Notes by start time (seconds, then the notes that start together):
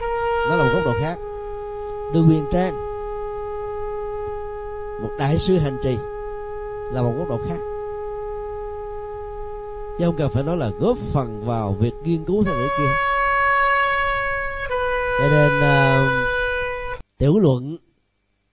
0.00 A#4
1.11 G#4
12.45 C#5
14.69 B4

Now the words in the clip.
Nó là một góc độ khác. Đưa huyền trang một đại sư hành trì là một góc độ khác. Chứ không cần phải nói là góp phần vào việc nghiên cứu thế này kia. Cho nên uh, tiểu luận